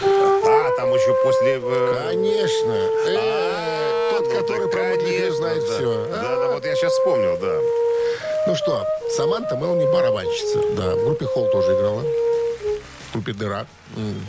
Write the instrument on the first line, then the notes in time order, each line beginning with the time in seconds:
horn
0.01 G4
0.41 A4
0.59 B4
0.80 C5
1.60 B4
2.00 A4
3.63 A#4
6.21 B4
6.61 C5
7.39 A#4
8.21 D#5
8.60 D5
8.79 D#5
9.01 A#4
9.39 D#5
9.61 C5
10.22 A#4
10.38 G#4
10.81 A#4
11.22 C5
12.00 A#4
12.60 G#4